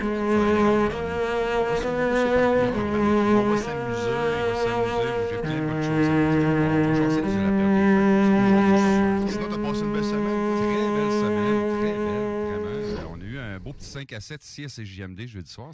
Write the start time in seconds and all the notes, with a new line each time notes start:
0.00 G#3
0.90 A#3
1.82 B3
2.73 G#3
3.61 A#3
5.43 D#3
7.22 G3
9.31 G#3